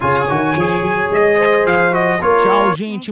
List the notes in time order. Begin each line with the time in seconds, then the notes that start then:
0.00 C#3 F4 C#5 G#5
0.29 D#3 F#4
0.56 F3 G#4
0.81 F#3
1.11 G#3 D#5
1.37 C5
1.65 F3 F5
1.91 F#4 D#5
2.21 A#3 F4 A#4 C#5